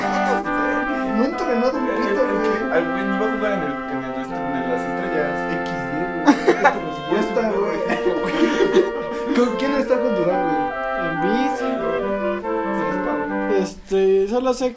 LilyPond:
<<
  \new Staff \with { instrumentName = "flute" } { \time 4/4 \tempo 4 = 140 g'4 d''4 e''2 | c''4 d''4 e''2~ | e''2 f''2~ | f''1~ |
f''4. d''2~ d''8~ | d''2 c''4 d''4 | g''4 e''4 g''4 e''4 | d''4 c''2 b'4 | }
  \new Staff \with { instrumentName = "oboe" } { \time 4/4 d'4 g'4. a'8 b'4 | a'4. g'2~ g'8~ | g'2 a'2~ | a'2.~ a'8 c''8~ |
c''4. ais'2~ ais'8~ | ais'2 c''4 ais'4 | g'2.~ g'8 c''8 | b'4 a'2 g'4 | }
  \new Staff \with { instrumentName = "clarinet" } { \time 4/4 b4 d'4 c'4 b4 | e'4 d'4 c'2~ | c'1~ | c'1~ |
c'8 f'2.~ f'8~ | f'1 | d'4 c'4 d'4 c'8 g'8~ | g'8 f'8 e'4 d'2 | }
  \new Staff \with { instrumentName = "bassoon" } { \time 4/4 g4 b4 c'4 gis4 | a4 b4 c'2~ | c'4 c4 f2~ | f1~ |
f8 a4 ais2~ ais8~ | ais2 a4 ais4 | b4 c'4 b4 c'8 e8 | g4 a8 g8 fis8 d8 g4 | }
>>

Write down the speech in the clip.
Eso es diferente. No ha entrenado un El, el- pito, el güey. al güey ni va a jugar en el, en el en las estrellas. XD, güey. Esta es tu respuesta, güey. ¿Con quién está con Durán, güey? En beat. Eh, sepa, güey. Este, solo sé